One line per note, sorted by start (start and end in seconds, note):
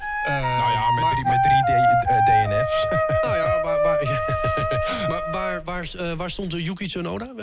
0.00 0.40 G#5
0.42 1.22 A#5
1.24 1.63 G5
1.63 2.03 F5
2.05 2.44 G5
2.44 3.65 D#5
3.65 4.04 D5
4.04 5.65 D#5